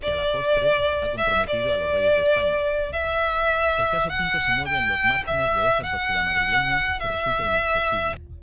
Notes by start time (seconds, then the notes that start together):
0.02 D5
1.17 E5
1.47 D5
2.92 E5
4.09 F#5
4.65 G5
5.26 E5
5.83 F#5
6.99 E5